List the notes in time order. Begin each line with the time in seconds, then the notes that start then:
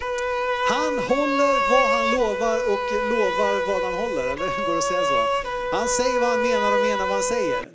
0.00 B4
1.09 C#5
2.18 B4
4.37 C#5
5.44 B4